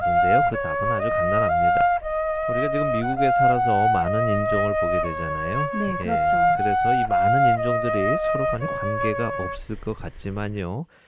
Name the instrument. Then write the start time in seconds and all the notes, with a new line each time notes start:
flute
0.00 F5
0.52 C#5
0.99 D#5
1.48 F5
2.01 D#5
3.01 F#5
3.16 F5
3.53 F#5
4.03 D#5
5.03 C#5
6.07 F5
6.56 F#5
7.09 F5
7.56 D#5
8.59 C#5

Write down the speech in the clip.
그런데요, 그 답은 아주 간단합니다. 우리가 지금 미국에 살아서 많은 인종을 보게 되잖아요. 네, 그렇죠. 예, 그래서 이 많은 인종들이 서로 간에 관계가 없을 것 같지만요.